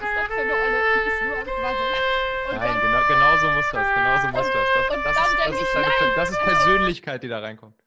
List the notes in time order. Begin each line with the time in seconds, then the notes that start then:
0.00 G#4
0.29 A4
1.46 C5
2.60 D5
3.73 G4
4.35 C5
4.91 D5
5.50 C5
6.31 D5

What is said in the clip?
ist das für eine Olle? Die ist nur am Quasseln. Und nein, dann, genau, genau so muss das. Genau so muss und, das. Das, und das dann denke ich, deine, nein. Das ist also Persönlichkeit, also, die da reinkommt.